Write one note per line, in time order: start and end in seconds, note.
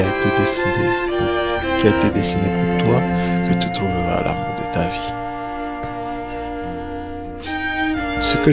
0.00 0.55 E4
0.00 0.54 G4
0.00 1.07 C5
0.00 0.53 G5
0.54 1.60 F4
0.54 1.08 F4
0.54 1.09 A5
1.07 1.61 A#3
1.07 1.60 D5
1.07 2.11 G5
1.61 2.12 C4
1.61 2.13 E4
1.61 1.85 C5
1.85 2.11 A#4
2.11 3.72 F3
2.11 3.72 C4
2.11 3.73 A4
2.11 7.42 F5
3.72 7.44 A#3
3.72 7.44 D4
3.72 8.24 A#4
7.44 7.97 D#4
7.44 7.98 D#4
7.44 7.94 G5
7.94 8.48 A#3
7.94 8.48 D4
7.94 8.47 F5
8.24 8.48 G#4